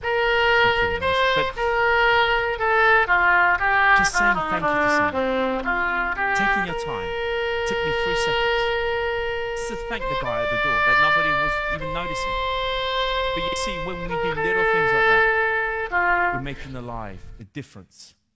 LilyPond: \new Staff \with { instrumentName = "oboe" } { \time 4/4 \tempo 4 = 117 ais'2 c''4 ais'4~ | ais'4 a'4 f'4 g'4 | f'8 dis'8 d'4 c'4 f'4 | g'4 ais'2.~ |
ais'2.~ ais'8 c''8 | d''2. c''4~ | c''2.~ c''8 ais'8 | a'2. f'4 | }